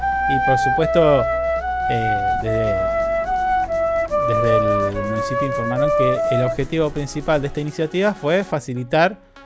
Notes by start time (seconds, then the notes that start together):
0.00 G5
0.79 E5
1.61 F#5
2.44 E5
3.25 F#5
3.67 E5
4.09 D5
4.93 C#5
5.75 D5
6.15 E5